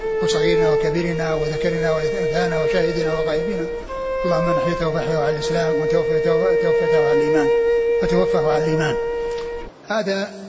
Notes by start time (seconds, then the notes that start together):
0.00 A4
0.95 A#4
3.87 C5
4.82 A#4